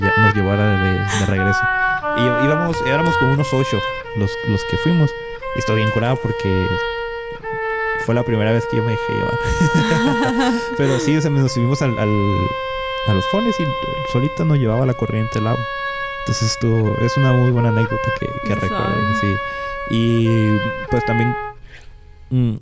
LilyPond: \new Staff \with { instrumentName = "oboe" } { \time 4/4 \tempo 4 = 89 a'8 g'4. fis'4 d'4 | ais'4 c''4 ais'2 | c''4 ais'2 a'4 | ais'1~ |
ais'4 c''2.~ | c''2 cis''2~ | cis''4 c''4 ais'8 c''8 cis''4~ | cis''2 c''4 gis'4 | }